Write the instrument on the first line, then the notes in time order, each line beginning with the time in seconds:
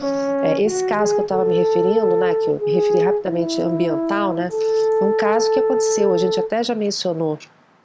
horn
0.00 C#4
0.63 F#4
0.95 G#4
1.30 A4
2.57 G#4
3.24 E4
4.49 A4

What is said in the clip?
é, esse caso que eu estava me referindo, né, que eu me referi rapidamente ambiental, né, foi um caso que aconteceu, a gente até já mencionou